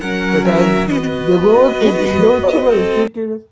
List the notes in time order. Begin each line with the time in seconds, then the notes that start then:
0.00 F#3 C#4 A#4 F#5
0.46 E5
0.87 B3 F#4 B4 D#5
2.67 C4 A4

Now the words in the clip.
O sea, de huevos me escribió un chico de stickers.